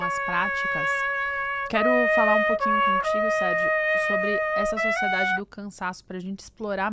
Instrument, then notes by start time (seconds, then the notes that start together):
trumpet
0.00 C#5
1.74 D#5
2.59 C#5
3.03 D#5
4.76 E5
4.96 F#5